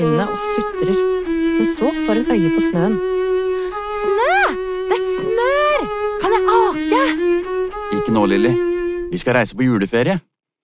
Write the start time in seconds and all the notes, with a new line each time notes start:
0.00 A#3
0.24 G#4
0.73 F#4
1.26 E4
1.77 D#4
2.24 E4
2.73 F#4
3.71 G#4
4.21 F#4
5.72 G#4
6.24 F#4
6.71 D#4
7.17 F4
7.44 F#4
7.71 G#4
8.19 F4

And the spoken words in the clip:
øynene og sutrer, men så får hun øye på snøen. Snø! Det snør! Kan jeg ake? Ikke nå, Lilly. Vi skal reise på juleferie.